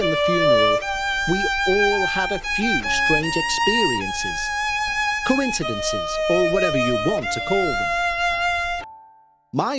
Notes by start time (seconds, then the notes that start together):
0.00 D5
0.81 G5
2.43 G#5
2.61 G5
2.83 G#5
3.23 A#5
4.00 G#5
5.61 D#5
7.22 F5